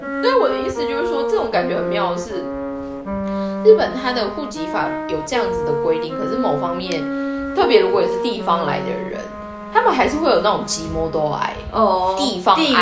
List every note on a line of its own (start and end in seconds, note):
0.00 0.38 C#4
0.38 0.74 C4
0.74 1.50 A#3
1.52 2.28 F3
2.28 3.03 C#3
3.04 3.80 G3
3.81 4.53 G#3
4.53 5.29 D#4
5.32 6.08 A#3
6.08 6.83 C4
6.83 7.59 C#4
7.59 8.35 A#3
8.37 9.12 F#3
9.12 11.97 G#3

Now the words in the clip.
对，我的意思就是说，这种感觉很妙的是，日本它的户籍法有这样子的规定，可是某方面，特别如果也是地方来的人。他们还是会有那种寂寞多爱哦，地方